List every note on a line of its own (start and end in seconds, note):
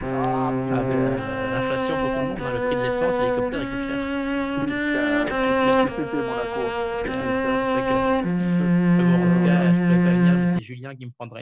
0.01 1.18 C3
1.18 2.35 C4
2.39 3.52 B3
3.52 4.68 C#4
4.68 5.27 D4
5.29 5.87 C4
5.87 7.05 A#3
7.07 8.24 C4
8.24 10.59 F3